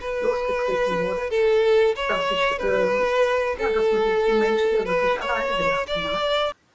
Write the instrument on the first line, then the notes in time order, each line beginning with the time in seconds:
violin
0.00 B4
1.30 A4
1.95 C#5
2.58 B4
3.58 A4
4.85 B4
5.21 C#5
5.87 D5